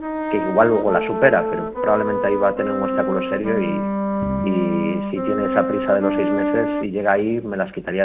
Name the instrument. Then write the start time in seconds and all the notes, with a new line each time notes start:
bassoon
0.00 D#4
0.85 A3
1.73 B3
2.55 C4
3.43 G3
5.14 C4
5.99 D4